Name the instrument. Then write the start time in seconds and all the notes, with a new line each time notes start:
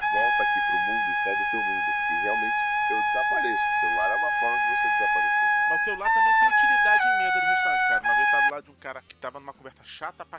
trumpet
0.00 G#5
6.04 A5
6.50 G#5
6.99 F#5
8.03 G#5